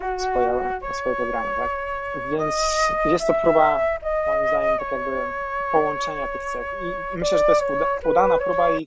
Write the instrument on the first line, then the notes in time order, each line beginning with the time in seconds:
flute
0.00 F#4
0.81 C#5
2.38 D#5
3.19 E5
4.01 D#5
4.78 C#5
7.20 D5
7.59 C#5
8.03 B4
8.39 C#5